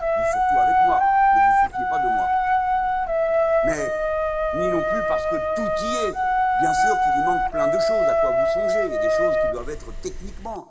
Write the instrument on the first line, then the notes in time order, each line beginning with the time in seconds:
flute
0.00 E5
0.33 F#5
0.99 G5
1.71 F#5
3.07 E5
3.76 D#5
6.12 F#5
7.51 E5
8.87 D#5